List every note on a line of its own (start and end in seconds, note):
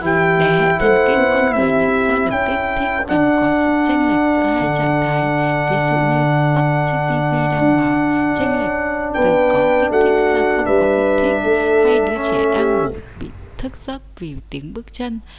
0.00 0.76 E3
0.00 3.04 E4
0.00 0.78 G4
0.00 0.79 G5
0.79 1.16 A3
0.79 1.55 C5
0.79 1.53 F#5
1.16 1.54 B3
1.53 2.31 C4
1.53 2.31 G4
1.53 2.28 E5
2.29 3.07 C#4
2.29 9.14 A4
2.29 3.05 G5
3.06 12.15 D4
3.06 4.59 D4
3.06 9.13 F#5
4.59 7.58 D3
7.58 8.34 D4
8.38 9.14 C#4
9.13 9.90 B3
9.13 9.90 B4
9.13 9.89 G5
9.90 10.66 A3
9.90 10.65 F#4
9.90 10.65 F#5
10.65 11.42 G3
10.65 11.41 B4
10.65 12.93 E5
11.43 12.96 A3
11.43 12.55 A4
12.15 12.91 C#4
12.55 12.93 G4